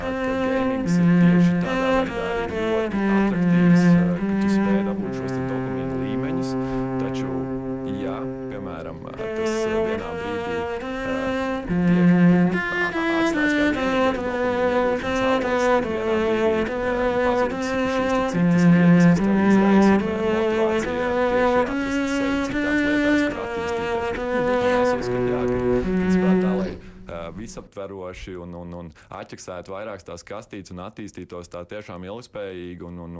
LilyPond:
\new Staff \with { instrumentName = "cello" } { \time 4/4 \tempo 4 = 72 c'4 f4 c'8 ais8 a8 g8 | f4 g4 c2~ | c2. a4 | ais4 c'4 f4 f'8 e'8 |
d'8 c'8 b4 c'8 b8 a4 | b4 c'4 f4 g4 | a4 b4 cis'4 d'4 | ais4 b4 b,4 fis4 | }